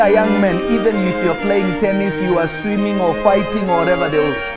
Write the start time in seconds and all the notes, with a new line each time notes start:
0.00 G3 D4 B4 G5
0.23 F5
0.45 C4 D#4 G4 D#5
0.65 A#3
0.90 G#3 C5 F5
1.35 A#3 D4 A#4
1.82 D#3 D#4 G5
2.73 G#3 C5 D#5
3.21 G#4
3.66 C#4 C#5 F5
4.10 C4 A#4 G5
4.37 A#3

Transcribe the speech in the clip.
a young man, even if you're playing tennis, you are swimming or fighting or whatever, they will,